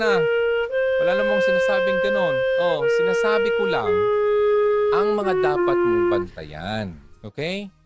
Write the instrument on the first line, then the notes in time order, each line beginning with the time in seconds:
clarinet
0.00 A#4
0.69 C5
2.78 A#4
3.83 G#4
5.21 F#4
5.54 F4